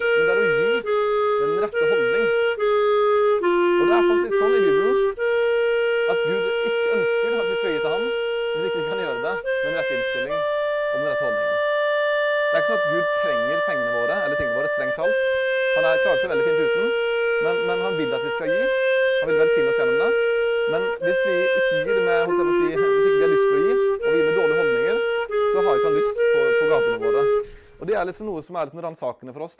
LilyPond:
\new Staff \with { instrumentName = "clarinet" } { \time 4/4 \tempo 4 = 70 ais'4 gis'4 ais'4 gis'4 | f'4 g'4 ais'2~ | ais'2. c''4 | d''1~ |
d''4. c''4. ais'4~ | ais'4. c''4 ais'4.~ | ais'8 c''4 ais'8 f'8 g'4. | ais'4. gis'4 ais'4 gis'8 | }